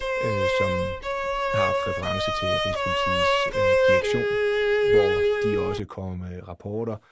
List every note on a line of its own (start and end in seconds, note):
0.00 1.00 C5
1.02 2.02 C#5
2.02 2.75 D#5
2.75 3.50 C#5
3.52 4.02 C5
4.02 5.78 G#4